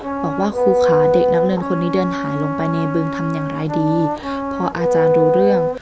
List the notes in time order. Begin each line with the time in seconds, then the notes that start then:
0.00 C#4
0.51 B3
1.59 C#4
3.67 D4
4.22 C#4
4.75 B3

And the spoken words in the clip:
บอกว่าครูขาเด็กนักเรียนคนนี้เดินหายลงไปในบึงทำอย่างไรดีพออาจารย์รู้เรื่อง